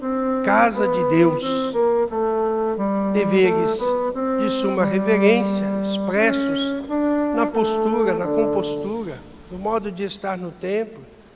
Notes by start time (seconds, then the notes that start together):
0.00 C4
0.73 B3
1.40 C4
1.73 A#3
2.10 A3
2.76 G3
3.42 A3
3.77 B3
4.13 C4
4.79 G3
6.14 C#4
6.88 D4
7.52 A3
8.21 D3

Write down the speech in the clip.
casa de Deus. Deveres de suma reverência, expressos na postura, na compostura, no modo de estar no templo,